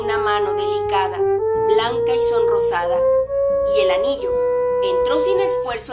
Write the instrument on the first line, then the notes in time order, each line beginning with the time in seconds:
horn
0.00 G#4
1.16 G4
1.38 A4
1.85 A#4
2.79 C5
3.26 C#5
4.18 B4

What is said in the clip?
una mano delicada, blanca y sonrosada, y el anillo entró sin esfuerzo